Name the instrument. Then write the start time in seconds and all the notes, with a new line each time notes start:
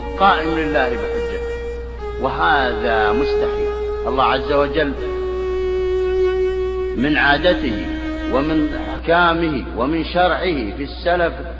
viola
0.00 A#4
1.97 G#4
4.97 F#4
6.97 D#4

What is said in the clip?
قائم لله بحجته. وهذا مستحيل. الله عز وجل من عادته ومن أحكامه ومن شرعه في السلف